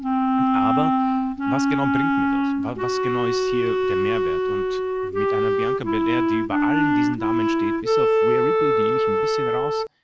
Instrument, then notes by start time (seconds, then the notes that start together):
clarinet
0.00 C4
1.35 C#4
2.75 F#4
5.12 G4
5.82 E4
6.47 D4
7.17 E4
7.83 A4